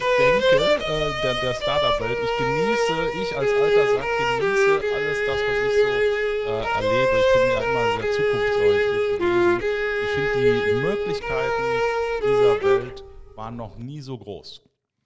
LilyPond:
\new Staff \with { instrumentName = "violin" } { \time 4/4 \tempo 4 = 150 b'4 c''8 d''8 dis''2 | d''4 ais'2.~ | ais'8 gis'4. ais'4 g'4 | gis'1~ |
gis'8 ais'8 c''2 ais'4 | gis'2. f'4 | gis'1 | ais'2~ ais'8 gis'4 g'8 | }